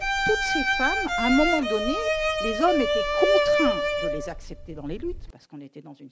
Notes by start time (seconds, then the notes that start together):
0.00 G5
1.07 F5
1.62 D#5
2.67 D5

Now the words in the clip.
toutes ces femmes, à un moment donné, les hommes étaient contraints de les accepter dans les luttes, parce qu'on était dans une